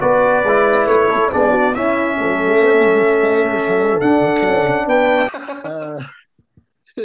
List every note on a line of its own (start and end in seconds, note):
0.00 0.44 B3
0.00 0.43 F#4
0.00 1.09 B4
0.00 0.86 D5
0.44 0.85 G#3
0.44 1.31 E4
0.85 1.29 A3
0.85 1.29 C#5
1.09 1.31 A4
1.31 1.76 B3
1.31 1.74 D4
1.31 1.51 G#4
1.31 1.74 D5
1.51 1.72 F#4
1.73 4.02 C#4
1.73 2.18 C#4
1.73 2.16 E4
1.73 4.00 E5
2.17 4.01 A3
2.17 4.87 A4
4.00 4.44 D4
4.00 5.29 D4
4.00 4.87 F#5
4.48 4.86 C#4
4.86 5.29 B3
4.86 5.29 B4
4.86 5.29 G5